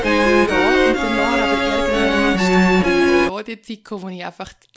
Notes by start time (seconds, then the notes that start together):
0.00 G#3 D#4 C5 G#5
0.24 F4
0.47 D#4 F#4 A#4 F#5
0.73 C5
0.93 C#4 G#4 C#5 F5
1.89 A3 C#4 F#5
2.11 G#3
2.34 F#3 F#4 A5
2.83 C#4 F4 G#5
3.06 B4